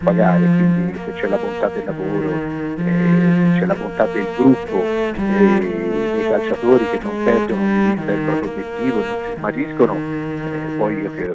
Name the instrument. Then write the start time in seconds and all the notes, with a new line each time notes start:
cello
0.01 F3
0.95 A#3
1.88 D#3
2.77 F3
3.76 A#3
4.67 A3
5.17 G3
5.62 A3
6.54 A#3
7.02 G#3
7.50 G3
7.97 D#3
8.44 A#3
9.37 D#3